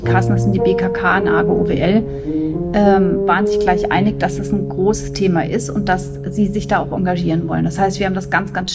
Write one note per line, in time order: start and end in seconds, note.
0.03 0.57 A#2
0.57 1.13 A#3
1.14 1.69 G#3
1.69 2.24 C#3
2.24 2.52 D#3
2.53 2.81 F3
2.83 3.36 G3
3.36 3.92 G#3
3.92 8.68 C#3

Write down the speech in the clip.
Kassen, das sind die BKK und AGOWL, ähm, waren sich gleich einig, dass es ein großes Thema ist und dass sie sich da auch engagieren wollen. Das heißt, wir haben das ganz, ganz